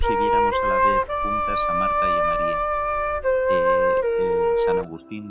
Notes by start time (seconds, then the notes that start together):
0.02 A#4
0.51 C5
1.08 D5
3.23 C5
4.02 A#4